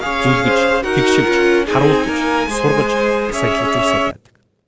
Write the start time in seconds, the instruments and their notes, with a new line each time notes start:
0.00 cello C#4, viola G#4, violin C#5 F5
0.44 violin C5
0.82 cello D#4, viola F#4, violin A#4 F#5
1.24 cello C#4, viola F4
1.66 cello C4, viola D#4, violin G#4 G#5
2.06 cello A#3, violin A#4
2.47 cello G#3, viola G#4, violin C5
3.31 cello C#4, violin C#5 E5